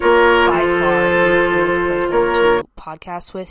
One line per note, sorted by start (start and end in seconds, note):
0.00 0.52 A#3
0.00 2.61 F4
0.00 0.49 A#4
0.00 0.52 C#5
0.49 2.10 F3
0.49 2.07 A4
0.49 2.09 C5
2.09 2.62 A#3
2.09 2.62 A#4
2.09 2.62 C#5